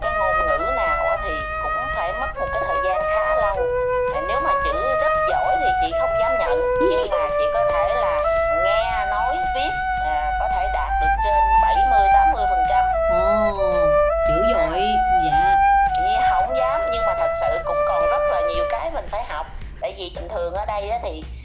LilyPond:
\new Staff \with { instrumentName = "flute" } { \time 4/4 \tempo 4 = 102 dis''4 e''4 dis''2 | cis''4 dis''4 b'4 cis''4 | dis''4 fis''4 e''4 b'4 | d''2 e''4 fis''4~ |
fis''2~ fis''8 g''8 a''4 | g''4 fis''4 e''4 d''4 | e''4 fis''4 g''4 fis''4 | e''2 d''2 | }